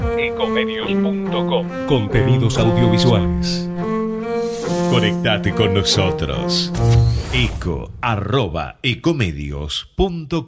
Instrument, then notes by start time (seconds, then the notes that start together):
double bass
0.00 A#3
0.40 A3
0.85 G3
1.26 F3
1.68 C4
2.13 C3
2.58 F3
3.82 A3
4.21 A#3
4.67 F3
5.51 A#3
5.95 D#3
6.35 F3
6.75 A#2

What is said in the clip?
Ecomedios.com. Contenidos audiovisuales. Conectate con nosotros. Eco